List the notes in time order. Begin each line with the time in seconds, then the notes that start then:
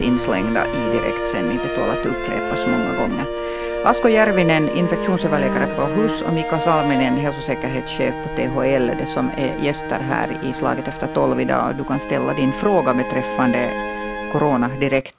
0.00 A#2 F4 A#4 D5
1.03 A#3
1.55 D#5
2.05 A3 C5 F5
3.10 A#3 A#4 D5
4.65 G#3
5.17 G3 D#4 D#5
5.72 D#3
6.19 A#3 F5
6.71 D4
7.24 D#3 D#4 G5
11.89 G#3 C5 G#5